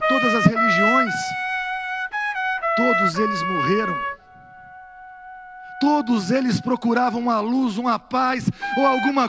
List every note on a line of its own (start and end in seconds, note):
0.00 0.52 D#5
0.54 1.06 E5
1.06 2.10 F#5
2.11 2.34 G#5
2.34 2.60 F#5
2.61 3.13 E5
3.14 4.17 C#5
4.17 8.60 F#5
8.60 9.13 G5